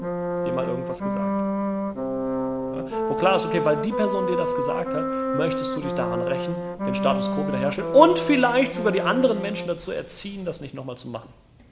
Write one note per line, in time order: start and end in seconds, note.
0.00 0.97 F3
0.99 1.94 G3
1.94 2.89 C3
2.89 3.86 A3
3.89 4.83 B3
4.83 5.80 C4
5.80 6.77 F3
6.77 7.74 G3
7.76 8.72 E3
8.72 9.69 F3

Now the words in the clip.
dir mal irgendwas gesagt. Ja, wo klar ist, okay, weil die Person dir das gesagt hat, möchtest du dich daran rächen, den Status quo wiederherstellen und vielleicht sogar die anderen Menschen dazu erziehen, das nicht nochmal zu machen.